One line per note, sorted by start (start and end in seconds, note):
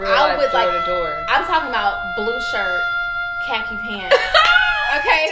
0.00 1.58 E5
1.58 3.97 F5
3.97 4.37 F#5
4.39 5.18 G#5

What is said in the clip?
I would door like, to door. I'm talking about blue shirt, khaki pants. Okay.